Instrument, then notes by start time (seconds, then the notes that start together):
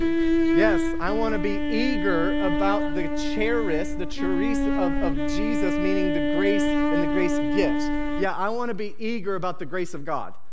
viola
0.00 E4
1.06 D4
4.15 C#4
5.16 D4